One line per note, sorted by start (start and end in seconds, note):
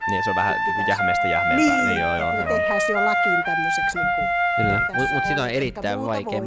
0.00 0.97 A5
0.97 1.95 F5
1.95 2.20 G5
2.20 2.44 F5
2.45 2.94 D#5
2.94 3.44 F5
3.44 3.94 G5
3.95 4.92 F5
4.92 5.42 G5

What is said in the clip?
Niin, se on vähän Pitäisi- niin jähmeestä jähmeempää. Niin, Niin, joo, joo, me joo. tehdään se jo lakiin tämmöiseksi niin kuin Kyllä, mutta mut sitä on erittäin vaikea voi.